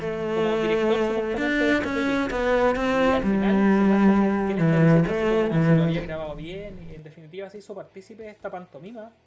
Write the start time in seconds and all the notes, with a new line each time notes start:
0.00 A3
1.37 D4
1.83 C#4
2.30 B3
2.75 C4
3.23 G3
4.58 E3
5.07 A3
5.50 E3